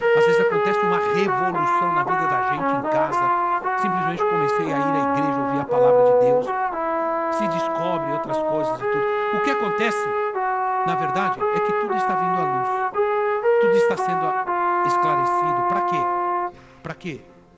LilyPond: \new Staff \with { instrumentName = "trombone" } { \time 4/4 \tempo 4 = 116 ais'4 gis'4. fis'8 f'4 | fis'4 cis'8 dis'8 f'4 fis'4 | gis'4 cis'2 b4~ | b8 fis'8 e'2. |
dis'4 gis'2. | fis'2 gis'4 fis'4~ | fis'4 gis'4 ais'4 fis'4 | f'1 | }